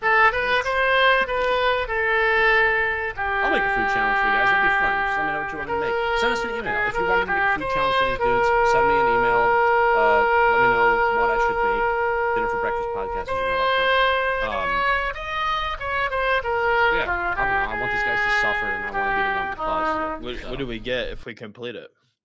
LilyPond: \new Staff \with { instrumentName = "oboe" } { \time 4/4 \tempo 4 = 95 a'8 b'8 c''4 b'4 a'4~ | a'4 g'2.~ | g'4 ais'4. gis'8 ais'8 g'8 | c''4 ais'2.~ |
ais'1~ | ais'4 c''2 cis''4 | dis''4 cis''8 c''8 ais'4 f'8 g'8 | gis'2 g'4 dis'4 | }